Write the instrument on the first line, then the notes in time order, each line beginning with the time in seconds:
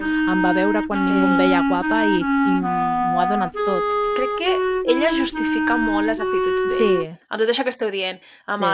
clarinet
0.00 D#4
0.91 C#4
1.79 D#4
2.19 C#4
2.61 B3
3.54 G#4
4.42 F#4
4.84 E4
5.32 D#4
6.16 F#4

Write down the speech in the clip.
Mm. Em va veure quan ningú em Sí. veia guapa i, i m'ho ha donat tot. Crec que ella justifica molt les actituds d'ell. Sí, Amb tot això que esteu dient, amb Sí.